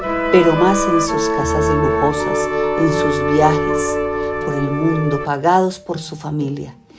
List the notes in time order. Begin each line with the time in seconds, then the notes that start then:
0.00 G#3 E4 B4 E5
0.54 D5
1.06 A3 A4 C#5
2.10 D3 F#4 D5